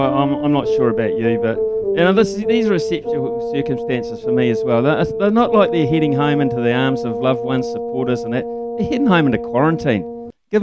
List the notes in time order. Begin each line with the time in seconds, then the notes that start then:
0.00 D4
0.62 A3
1.23 A#3
1.54 A3
1.82 G3
2.42 A3
3.04 A#3
4.21 A3
5.45 A#3